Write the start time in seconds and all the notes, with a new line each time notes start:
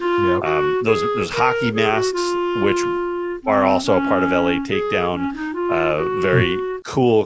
0.00 F4
0.41 F#4
0.84 G#4
1.32 A#4
1.73 G#4
1.92 F#4
2.13 F4
3.42 C4
3.83 C#4
4.68 G#4
5.11 C#4
5.33 D#4
5.53 F4
5.94 F#4